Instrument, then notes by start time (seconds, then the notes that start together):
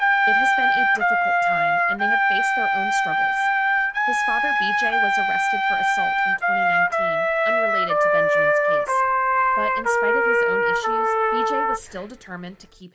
trumpet
0.00 G5
0.99 F5
1.99 G5
3.94 G#5
4.91 G5
6.40 F5
6.91 E5
7.88 D5
8.87 C5
9.84 A#4
10.82 A4